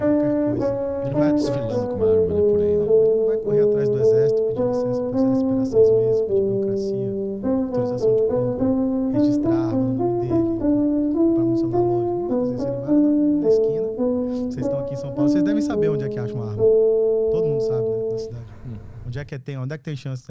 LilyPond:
\new Staff \with { instrumentName = "tuba" } { \time 4/4 \tempo 4 = 105 d'4 cis'4 d'8 cis'8 b8 a8 | gis4 a4 gis4 a4 | b4 c'4 a4 g4~ | g4 c'8 b8 a8 b8 c'4 |
d'8 e'8 c'8 f'8 e'8 d'4 e'8~ | e'8 f'4 b8 cis'8 d'4 a8~ | a8 b4 cis'4 d'4 gis8~ | gis4 a2. | }